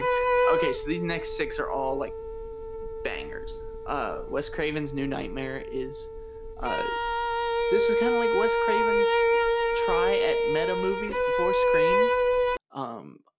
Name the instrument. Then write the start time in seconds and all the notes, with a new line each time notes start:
violin
0.00 B4
0.74 A4
6.65 A#4
11.11 B4